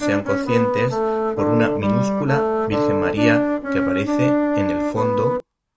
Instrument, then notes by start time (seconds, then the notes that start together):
bassoon
0.00 D4
0.25 C#4
0.45 B3
0.90 A3
1.35 D3
1.80 G3
2.26 A3
2.69 D3
3.15 D4
3.62 C#4
4.05 D4
4.95 B3